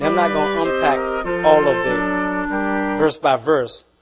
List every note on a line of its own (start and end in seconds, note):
0.00 0.61 G3
0.00 1.23 G4
0.00 0.63 B4
0.00 0.61 D5
0.63 1.24 C4
0.63 0.94 C5
0.63 1.24 D#5
0.94 1.24 A#4
1.23 1.86 F3
1.23 1.85 F4
1.23 2.47 A4
1.23 1.84 C5
1.84 2.47 F#3
1.84 3.07 D4
1.84 2.46 D5
2.48 3.07 G3
2.48 3.07 G4
2.48 3.07 A#4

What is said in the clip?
Now, I'm not going to unpack all of the verse by verse